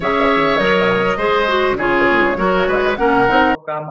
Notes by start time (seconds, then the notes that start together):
0.00 C#4 G#4 C#5 E5
0.59 F#3 A#4 D#5
1.17 G#3 G#4 C5
1.48 F#4
1.77 C#3 F4 G#4 C#5
2.36 F#3 F#4 A#4
2.67 G#3 B4
2.95 A#3 C#4 A#4 F#5
3.28 C4 D#4